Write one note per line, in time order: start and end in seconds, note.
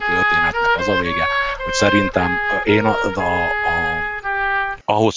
0.00 0.53 G#4
0.53 0.77 A#4
0.77 1.03 C5
1.03 1.56 C#5
1.58 2.11 C5
2.13 2.66 G#4
2.66 3.18 A#4
3.18 4.22 G#4
4.22 4.75 G4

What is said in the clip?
történetnek az a vége, hogy szerintem én a, a, a ahhoz,